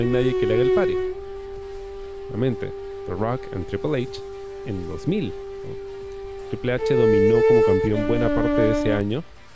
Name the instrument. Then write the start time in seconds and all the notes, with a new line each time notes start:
viola
0.00 F#4
1.11 G4
6.78 A4
7.92 D4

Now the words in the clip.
hay nadie que le haga el pare. Realmente, The Rock and Triple H en 2000 Triple H dominó como campeón buena parte de ese año,